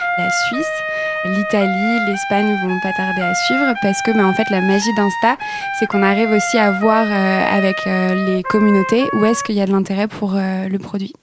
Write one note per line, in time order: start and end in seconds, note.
0.00 0.52 F5
0.52 1.59 D#5
1.59 2.13 F5
2.13 2.67 G5
2.68 3.20 G#5
3.20 3.74 F5
3.75 4.55 G5
4.55 4.81 G#5
4.81 5.35 A#5
5.38 5.61 G#5
5.61 5.88 G5
5.91 6.80 F5
6.80 8.41 D#5
8.44 8.97 C5
8.98 9.51 C#5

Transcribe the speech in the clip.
la Suisse, l'Italie, l'Espagne vont pas tarder à suivre parce que, bah, en fait, la magie d'Insta, c'est qu'on arrive aussi à voir euh, avec euh, les communautés où est-ce qu'il y a de l'intérêt pour le produit.